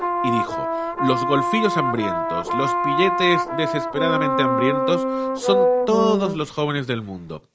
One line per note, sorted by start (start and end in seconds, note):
0.00 0.48 F4
0.48 0.97 E4
0.97 1.95 F4
1.96 2.45 E4
2.48 3.46 F4
3.46 3.94 E4
3.94 5.41 C4
5.41 5.87 B3
5.87 6.37 G3